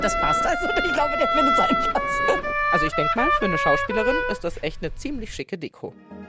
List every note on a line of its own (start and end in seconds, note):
0.00 0.48 E5
0.51 0.98 F5
0.98 1.94 E5
1.94 2.42 C#5
2.42 2.90 D5
2.91 3.15 E5
3.16 3.39 D5
3.39 3.88 C#5
3.89 4.37 B4